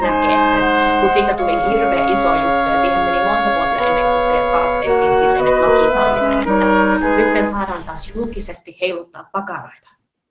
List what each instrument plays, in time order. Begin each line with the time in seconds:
0.00 bassoon G#3, clarinet D#4, oboe C5, flute G#5
0.59 flute F#5
1.08 clarinet G#4
1.36 oboe C#5, flute F5
1.62 bassoon C#3
3.76 bassoon B3
4.83 bassoon A#3, clarinet F#4, flute F#5
5.36 bassoon B3, flute D#5
5.43 oboe B4
5.64 bassoon A#3
5.88 bassoon G#3, clarinet B3, flute E5
6.20 clarinet C#4
6.44 bassoon G3, clarinet D#4, oboe A#4, flute C#5
7.00 bassoon G#3, oboe G#4, flute B4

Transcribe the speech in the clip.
näkee sen. Mutta siitä tuli hirveä iso juttu ja siihen meni monta vuotta ennen kuin se taas tehtiin silleen, että laki salli sen, että nyt saadaan taas julkisesti heiluttaa pakaroita.